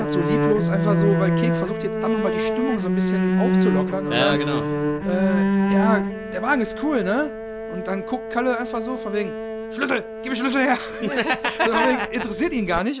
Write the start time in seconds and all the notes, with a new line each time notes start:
0.00 D3
0.57 E3
1.67 A3
2.78 F#3
3.90 D3
5.01 G3
6.09 A3